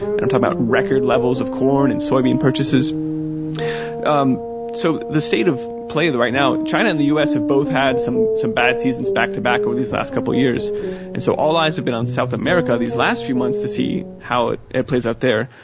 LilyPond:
\new Staff \with { instrumentName = "tuba" } { \time 4/4 \tempo 4 = 135 gis8 g8 f8 g8 gis8 ais8 c'4 | d'4 dis'4 dis2 | ais1~ | ais2~ ais16 dis'4.~ dis'16~ |
dis'16 d'4 c'8 ais8 a4 ais8.~ | ais16 g4 gis4 cis'8 c'8 ais8 gis16~ | gis16 fis2~ fis8. b,4 | b4 ais4 gis4 fis4 | }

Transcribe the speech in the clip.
I'm talking about record levels of corn and soybean purchases. Um, so the state of play right now, China and the U.S. have both had some some bad seasons back to back over these last couple of years, and so all eyes have been on South America these last few months to see how it, it plays out there.